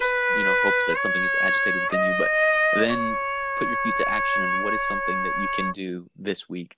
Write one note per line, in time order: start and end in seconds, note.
0.00 0.94 B4
0.94 1.90 C#5
1.90 2.86 D#5
2.88 5.74 C#5